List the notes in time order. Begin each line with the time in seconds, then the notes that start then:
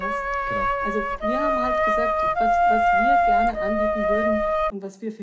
0.00 C#5
1.20 D#5
2.34 F5
3.52 D#5